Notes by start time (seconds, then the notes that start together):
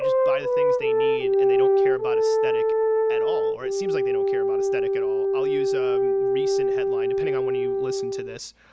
0.00 C5
0.41 B4
0.80 A4
1.19 G4
1.98 A4
3.61 G4